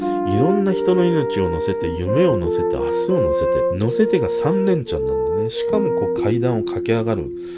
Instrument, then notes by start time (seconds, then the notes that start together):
horn
0.00 F4
0.70 A#4
2.05 C5
2.43 A4
2.77 A#4
3.08 C5
3.79 A#4
4.85 A4
5.52 A#4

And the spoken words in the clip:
いろんな人の命を乗せて夢を乗せて明日を乗せて乗せてが3連チャンなんだね。しかもこう階段を駆け上がる